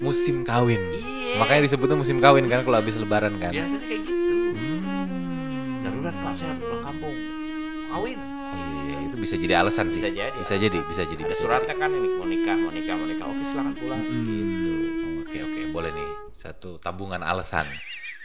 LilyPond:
\new Staff \with { instrumentName = "viola" } { \time 4/4 \tempo 4 = 118 f'4 ais'4 gis'4. fis'8 | f'4 dis'2 cis'8 dis'8 | f'4 dis'8 cis'8 c'2 | cis'8 c'8 ais8 dis'2~ dis'8 |
cis'2 e'2 | gis'2 a'4 fis'4 | e'4 dis'4 cis'4 dis'4 | e'2 dis'4 gis'4 | }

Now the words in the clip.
Musim kawin. Iya. Makanya disebutnya musim kawin kan kalau habis lebaran kan. Biasanya kayak gitu. Hmm. Darurat pak, saya harus pulang kampung. Kawin. Oh iya iya itu bisa jadi alasan sih. Bisa jadi. Bisa alasan. jadi, bisa jadi, Ada bisa suratnya kan ini mau nikah, mau nikah, mau nikah. Oke silakan pulang. Mm-mm. Gitu. Oke oke boleh nih satu tabungan alasan.